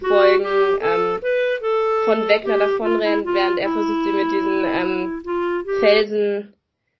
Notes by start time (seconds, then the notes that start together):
0.01 F#4
0.41 G4
0.80 A4
1.22 B4
1.61 A4
2.43 G4
2.81 F4
3.02 E4
3.23 F4
3.61 E4
5.24 F4
5.64 G4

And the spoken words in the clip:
folgen, ähm, von Wegner davonrennt, während er versucht, sie mit diesen ähm, Felsen